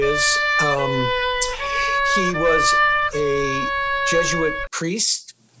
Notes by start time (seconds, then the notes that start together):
0.01 D5
0.78 B4
1.58 C#5
2.33 D5
3.12 C#5